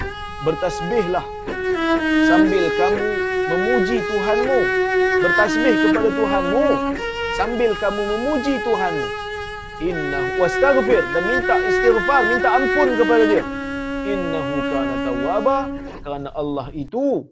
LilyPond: \new Staff \with { instrumentName = "cello" } { \time 4/4 \tempo 4 = 121 gis'2. fis'8 e'8 | dis'4 gis'4 fis'2 | gis'4 fis'4. f'8 dis'4 | cis'2 ais'4 gis'4~ |
gis'1 | fis'2 f'4 fis'4 | f'4 fis'4 dis'4 cis'4~ | cis'1 | }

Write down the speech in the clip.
Bertasbihlah sambil kamu memuji Tuhanmu bertasbih kepada Tuhanmu sambil kamu memuji Tuhanmu inna wastaghfir dan minta istighfar minta ampun kepada dia innahu kana tawwaba kerana Allah itu